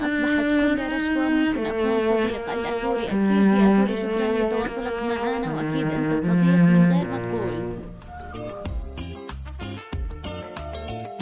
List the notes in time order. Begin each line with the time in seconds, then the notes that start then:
0.00 D4
0.77 D#4
1.55 A3
2.29 A#3
3.10 G3
3.87 A3
4.67 A#3
5.45 D#3
6.22 F3
7.00 A#2